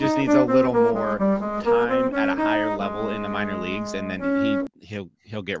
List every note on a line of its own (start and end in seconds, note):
0.00 0.23 D#4
0.26 0.47 D4
0.47 0.70 C4
0.73 0.93 A#3
0.93 1.16 G#3
1.19 1.39 G3
1.39 1.63 G#3
1.64 1.88 A#3
1.88 2.10 C4
2.10 2.34 C#4
2.37 2.79 D#4
2.79 4.17 G#3
4.17 4.64 C#4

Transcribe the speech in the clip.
just needs a little more time at a higher level in the minor leagues, and then he he'll he'll get